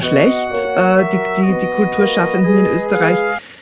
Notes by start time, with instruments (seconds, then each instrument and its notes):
0.00 tuba B3, trombone F#4, horn D#5, trumpet F#5
0.50 tuba A#3, horn C#5
0.97 tuba F#3, horn A#4, trumpet E5
1.42 tuba B3, horn B4, trumpet D#5
1.96 tuba A#3
2.43 tuba G#3, trombone G#4
2.91 trumpet F5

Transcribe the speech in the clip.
schlecht, äh, die, die, die Kulturschaffenden in Österreich.